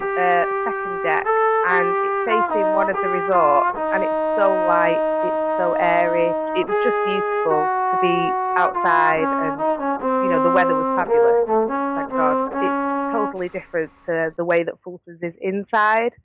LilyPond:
\new Staff \with { instrumentName = "trombone" } { \time 4/4 \tempo 4 = 144 g'2. a'4 | g'4. f'8 dis'4 g'4 | f'4 dis'2.~ | dis'1 |
gis'2 fis'2~ | fis'4 f'4 cis'4 dis'8 cis'8 | c'2~ c'8 ais4 a8 | cis'4 c'4 cis'2 | }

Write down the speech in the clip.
uh, second deck and it's facing one of the resorts and it's so light, it's so airy. It was just beautiful to be outside and, you know, the weather was fabulous. Thank God. It's totally different to the way that Fulton's is inside.